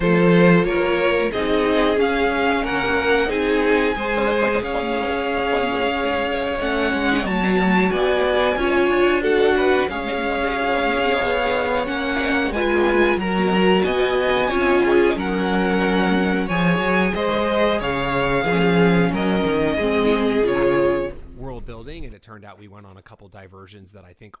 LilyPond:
<<
  \new Staff \with { instrumentName = "violin" } { \time 4/4 \tempo 4 = 91 c''4 cis''4 dis''4 f''4 | fis''4 gis''2 f''4~ | f''2 fis''4 a''4 | gis''2 fis''4 f''4~ |
f''2 fis''4 gis''4 | ais''4 gis''2 fis''4~ | fis''4 gis''4 dis''4 f''4~ | f''4 dis''2 cis''4 | }
  \new Staff \with { instrumentName = "violin" } { \time 4/4 a'4 ais'4 gis'2 | ais'4 gis'4 c''4 cis''4~ | cis''1 | d''4 cis''4 a'8 b'8 cis''4~ |
cis''2. b'4 | ais'4 dis''4 cis''8 gis'8 ais'4~ | ais'4 cis''4 c''4 cis''4 | gis'4 ais'4 gis'2 | }
  \new Staff \with { instrumentName = "viola" } { \time 4/4 f'2 dis'4 cis'4~ | cis'4 dis'4 gis'2~ | gis'2 cis'4 fis'4~ | fis'4 f'4 fis'4 gis'4~ |
gis'2 cis'4 f'4 | fis'2 f'4 cis'4~ | cis'4 gis'2. | cis'2 c'4 f'4 | }
  \new Staff \with { instrumentName = "cello" } { \time 4/4 f4 ais4 c'4 cis'4 | ais4 c'4 gis4 cis'4~ | cis'2 a8 gis8 fis4 | b4 cis'8 d'4. cis'4~ |
cis'4 b4 ais4 gis4 | fis4 b4 cis'4 fis4~ | fis4 f8 fis8 gis4 cis4 | f4 fis8 dis8 gis4 cis4 | }
>>